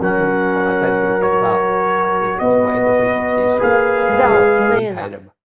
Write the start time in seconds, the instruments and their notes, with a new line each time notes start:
0.00 tuba F#3, trombone C#4, horn A#4, trumpet F#5
1.21 trombone F#4, trumpet C#5
2.39 tuba B3, horn B4, trumpet D#5
3.58 tuba A#3, trombone G#4, trumpet F5
4.22 tuba G#3